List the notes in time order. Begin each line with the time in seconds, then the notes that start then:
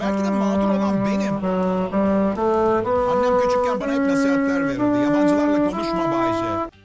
0.00 G3
1.41 F#3
1.90 G3
2.35 A3
2.83 B3
3.79 C#4
4.77 D4
5.72 E4